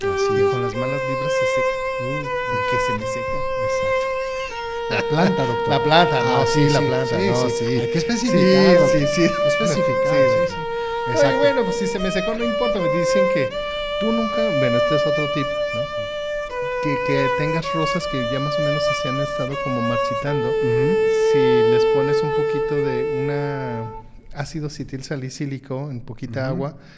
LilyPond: \new Staff \with { instrumentName = "violin" } { \time 4/4 \tempo 4 = 80 g'4 c''2 b'4 | c''2 ais'2~ | ais'2. c''4 | d''4 c''4 ais'2 |
dis''8 d''8 c''4 d''2~ | d''2 b'4. cis''8 | d''2 cis''4 a'4~ | a'1 | }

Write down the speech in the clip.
así y es. con las malas vibras se secan. Uh, Y pues, que se me seca. Exacto. La planta, doctor. La planta, no, Ah, sí, la planta, no, sí. Hay que especificar. Sí, sí, sí. Especificar, Sí, sí, sí. Oye, Exacto. bueno, pues si se me secó no importa, me dicen que tú nunca, bueno, este es otro tip, ¿no? Que, que tengas rosas que ya más o menos se han estado como marchitando. Si les pones un poquito de una ácido citil salicílico en poquita agua,